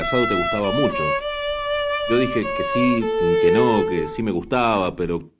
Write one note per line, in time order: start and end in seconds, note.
0.00 0.60 E5
0.63 0.91 D5
0.91 1.21 C#5
1.21 2.41 D5
2.41 3.00 C#5
3.00 4.20 A4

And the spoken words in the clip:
asado te gustaba mucho. Yo dije que sí, que no, que sí me gustaba, pero